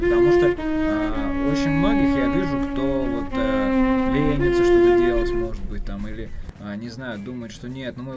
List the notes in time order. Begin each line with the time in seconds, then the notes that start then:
0.00 F4
0.57 D#4
1.13 C#4
3.30 C4
4.39 F4